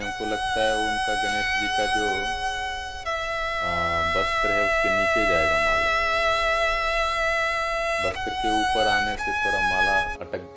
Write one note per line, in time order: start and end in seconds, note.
0.00 3.05 F#5
3.05 8.13 E5
8.14 9.16 F#5
9.18 10.16 G#5